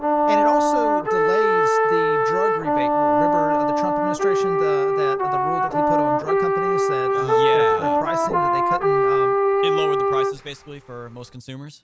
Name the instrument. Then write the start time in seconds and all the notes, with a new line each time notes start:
trombone
0.00 D4
1.06 A4
2.64 D4
4.19 G4
5.18 F#4
5.72 D4
6.27 G4
7.27 A4
7.80 D4
8.04 E4
8.32 F4
8.80 G4